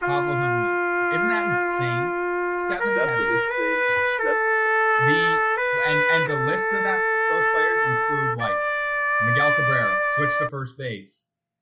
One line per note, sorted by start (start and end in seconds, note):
0.01 2.79 F4
2.79 3.49 A#4
3.49 4.19 B4
4.19 5.57 A4
5.57 6.27 B4
6.28 8.37 A4
8.39 10.49 D5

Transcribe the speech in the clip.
Pablo's number one? Isn't that insane? Seventh That's heaviest insane. That's insane. the and and the list of that those players include like Miguel Cabrera switched to first base,